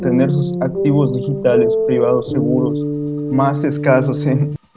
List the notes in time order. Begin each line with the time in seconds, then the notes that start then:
0.00 F3
0.73 G3
1.49 A3
2.28 D3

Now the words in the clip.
¿Tener sus activos digitales privados seguros más escasos en,